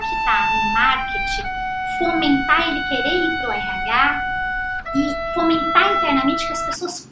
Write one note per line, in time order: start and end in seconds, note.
0.00 0.95 A5
0.95 1.43 G5
1.43 4.82 F#5
4.84 6.76 E5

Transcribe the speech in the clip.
que está no marketing fomentar ele querer ir para o RH e fomentar internamente que as pessoas